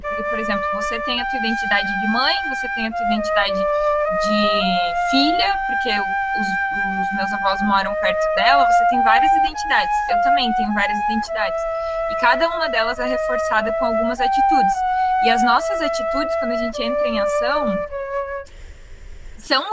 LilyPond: \new Staff \with { instrumentName = "flute" } { \time 4/4 \tempo 4 = 104 d''2 g''2~ | g''4 f''8 dis''8 d''4 dis''4 | f''4. g''2~ g''8~ | g''4. dis''4 f''4 g''8~ |
g''8 gis''4 f''8 fis''8 gis''4 e''8~ | e''2~ e''8 dis''4 e''8~ | e''8 g''4 fis''4. e''4~ | e''4 d''2 cis''4 | }